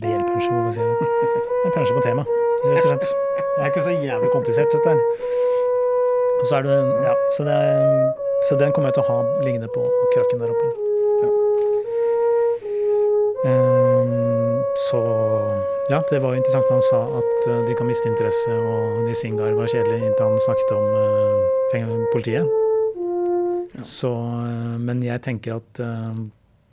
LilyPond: \new Staff \with { instrumentName = "horn" } { \time 4/4 \tempo 4 = 81 f'4 ais'4 b'4 ais'8 b'8 | cis''4. b'8 ais'4 b'4~ | b'4 cis''4 dis''4 cis''4~ | cis''4 b'4 ais'8 gis'4. |
ais'4 gis'4 c''4 cis''4~ | cis''2 c''4 ais'4~ | ais'2 gis'8 ais'8 c''4~ | c''4. ais'8 a'4 f'4 | }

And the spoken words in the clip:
Delpunsjer, hvorfor sier jeg det? Jeg puncher på tema, rett og slett. Det er ikke så jævlig komplisert, dette her. Så, det, ja, så, det er, så den kommer jeg til å ha liggende på krakken der oppe. Ja. Um, så ja, det var jo interessant han sa at eh, de kan miste interesse, og Nisingar var kjedelig inntil han snakket om uh, politiet. Ja. Så, eh, men jeg tenker at eh,